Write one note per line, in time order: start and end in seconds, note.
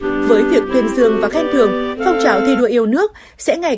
0.00 0.68 G3
0.00 0.67 B3
0.00 0.67 D4
0.00 1.31 G4
0.67 0.98 C4
0.67 1.34 C4
0.67 0.97 E4
0.97 1.30 A3
0.97 1.30 F#4
1.30 1.95 B3
1.30 1.96 B3
1.30 1.97 G4
1.30 1.97 D5
1.95 2.61 A3
1.95 2.61 C4
1.95 2.61 A4
1.95 2.61 F5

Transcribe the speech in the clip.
với việc tuyên dương và khen thưởng, phong trào thi đua yêu nước sẽ ngày